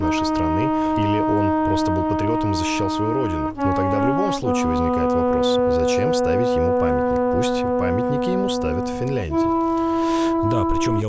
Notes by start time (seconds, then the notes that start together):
0.00 D#4
3.53 C#4
4.39 B3
9.26 E4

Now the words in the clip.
нашей страны, или он просто был патриотом и защищал свою родину. Но тогда в любом случае возникает вопрос, зачем ставить ему памятник? Пусть памятники ему ставят в Финляндии. Да, причем я